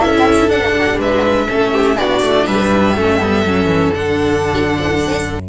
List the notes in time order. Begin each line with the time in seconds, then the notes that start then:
0.00 C#4 E4 A4 E5
0.48 D4 F#5
0.98 G#3 B4 E5
1.48 A3 C#4 A4
1.72 G4
1.97 B3 D4 F#4 D5
2.22 A3
2.46 G3 B4 E5
2.95 A3 C#4 A4
3.19 G3 B3
3.45 F#3 C#4
3.65 E3
3.94 D3 D4 F#5